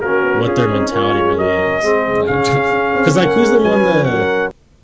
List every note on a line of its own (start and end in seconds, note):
0.00 0.22 A#3
0.00 1.82 C#4
0.00 0.45 F#4
0.00 0.45 A#4
0.22 0.45 B3
0.45 0.69 C#4
0.45 0.67 F4
0.45 0.91 G#4
0.69 0.91 C4
0.69 0.91 D#4
0.91 1.14 A#3
0.91 1.36 F4
0.91 1.37 C#5
1.15 1.37 G#3
1.36 1.82 F#3
1.36 1.81 A#4
1.36 2.26 D#5
1.82 2.27 G#3
1.82 2.28 C4
1.82 3.18 G#4
2.26 2.70 C#3
2.26 4.51 C#4
2.26 3.14 F5
2.70 2.92 C#4
2.94 3.16 C4
3.14 3.62 A#4
3.14 3.59 F#5
3.21 3.37 A#3
3.37 3.59 G#3
3.62 3.86 F#3
3.62 4.06 B4
3.62 4.04 G#5
3.86 4.08 F3
4.04 4.51 F#3
4.04 4.51 A#4
4.04 4.50 F#5